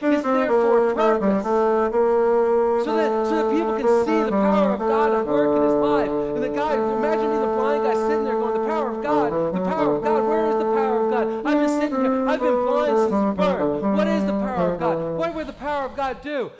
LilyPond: \new Staff \with { instrumentName = "bassoon" } { \time 4/4 \tempo 4 = 126 d'8 c'8 ais4 a8 g8 a4 | ais2 a2 | ais8 a8 g4 a4 d4~ | d2 a2~ |
a2. d8 e8 | fis8 d8 a2. | d'4 c'4 b4 a8 g8 | fis8 d8 g4. f8 e4 | }